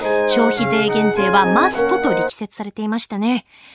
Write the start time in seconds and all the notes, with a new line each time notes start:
0.00 G#3 D#4 C5 G#5
0.31 F#5
0.56 C#3 C#4 G#4 F5
0.86 D#4 F#5
1.16 C#4 F4 G#5
1.42 C4 D#4
1.72 A#3 C#4 A#4 F#5
2.02 D#4 C5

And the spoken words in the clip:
消費税減税はマストと力説されていましたね。